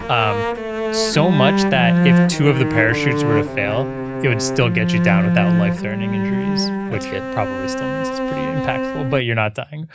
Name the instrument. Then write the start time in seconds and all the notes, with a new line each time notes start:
cello
0.00 A#3
0.56 A3
1.15 G3
1.73 F3
2.31 D#3
2.89 D3
3.45 C3
4.61 F3
5.77 G3
6.92 C4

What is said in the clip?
Um, so much that if two of the parachutes were to fail, it would still get you down without life threatening injuries, That's which good. probably still means it's pretty impactful, but you're not dying.